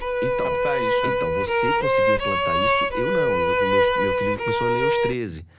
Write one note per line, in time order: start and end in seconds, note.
0.00 1.46 B4
1.46 1.81 A#4
1.81 2.18 C5
2.19 2.90 C#5
2.90 4.36 B4
4.38 5.12 A#4